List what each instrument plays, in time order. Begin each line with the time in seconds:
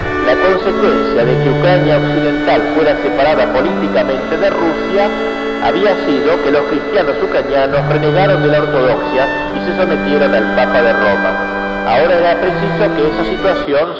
0.00 double bass D4, cello F#4, viola A4, oboe D5
0.60 double bass A3, cello C#4, oboe E5
1.18 double bass D3, cello D4, oboe F#5
2.39 double bass D4
2.68 double bass C#4
2.95 double bass B3, viola B4
3.28 double bass A3
3.54 double bass G3, oboe E5
4.13 double bass A3, cello C#4, viola A4
7.71 double bass D3, cello D4, oboe F#5
8.90 double bass F#3, oboe A5
9.48 double bass G3, viola B4, oboe G5
12.46 double bass E3, cello E4
13.06 double bass A3, viola C5, oboe F#5
13.36 double bass B3, cello D4, viola D5